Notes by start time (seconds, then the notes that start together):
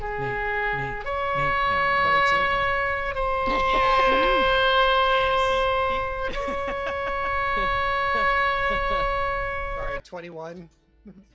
0.00 G#4
1.05 C#5
3.14 C5
6.33 C#5